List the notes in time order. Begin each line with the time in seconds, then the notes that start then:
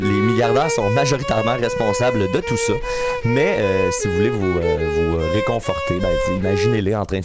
0.01 F#4
0.41 G#4
0.60 A#4
0.79 B4
1.21 C#5
1.61 B4
2.41 A#4
2.82 B4
3.21 A#4
3.60 B4
4.00 G#4
4.41 F#4
4.61 A4
4.78 G#4
5.19 C5
5.63 C#5
5.99 C5
6.42 G#4